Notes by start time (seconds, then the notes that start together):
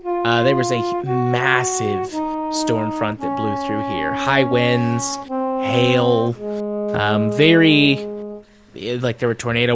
0.00 F4
1.03 F#4
2.09 D#4
3.15 C#4
5.25 C4
6.32 G#3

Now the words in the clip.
uh, there was a massive storm front that blew through here. High winds, hail, um, very like there were tornado